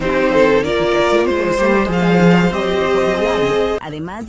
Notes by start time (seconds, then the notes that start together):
0.00 C4 D#4 G4 C5
0.33 A4
0.61 A#3 F4 A#4 D5
1.25 G#3 C5
1.57 G3 G4
1.86 F3 G#4 F5
2.50 C4 G4 D#5
3.15 G#4